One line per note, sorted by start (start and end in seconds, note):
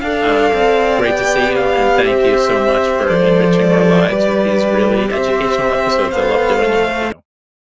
0.00 0.52 D4
0.00 1.03 A4
0.00 2.06 D5
0.00 1.02 F5
0.53 1.04 C4
1.03 2.05 B3
1.03 3.06 G4
1.03 1.54 G5
1.55 2.04 F5
2.04 3.06 C4
2.04 4.07 C5
2.04 3.06 E5
3.06 4.08 F3
3.06 4.08 A4
3.06 5.10 D5
4.07 5.10 G3
4.07 6.12 G4
4.07 5.09 B4
5.10 6.11 C4
5.10 7.12 C5
5.10 6.10 E5
6.10 6.60 B3
6.10 7.12 A4
6.10 7.12 F5
6.60 7.11 A3